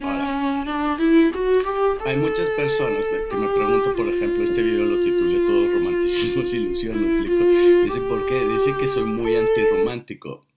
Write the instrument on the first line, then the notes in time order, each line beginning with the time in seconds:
viola
0.00 C#4
0.66 D4
0.98 E4
1.34 F#4
1.64 G4
2.00 A4
3.30 G4
3.94 F4
6.93 E4
7.26 F4
7.88 G4
9.24 A4